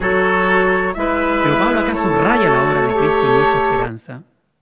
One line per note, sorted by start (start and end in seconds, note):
0.00 0.96 F#3
0.00 0.95 F#4
0.00 0.93 A4
0.00 0.94 C#5
0.94 1.92 G#3
0.94 2.40 E4
0.94 1.95 B4
0.94 1.90 E5
1.92 3.85 A3
1.92 2.88 A4
1.92 2.89 C#5
2.41 2.89 F#4
2.88 3.88 G4
2.88 3.86 A4
2.88 3.85 C#5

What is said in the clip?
así. Pero Pablo acá subraya la obra de Cristo en nuestra esperanza